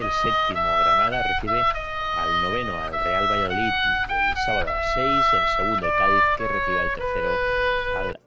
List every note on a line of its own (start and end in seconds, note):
0.00 0.54 D#5
0.54 1.11 E5
1.11 1.40 F#5
1.46 1.74 E5
1.74 2.90 D#5
2.92 3.49 E5
3.49 4.07 F#5
4.08 4.35 G5
4.35 4.64 F#5
4.66 5.82 E5
5.82 6.38 D5
6.38 6.96 C#5
6.99 8.13 B4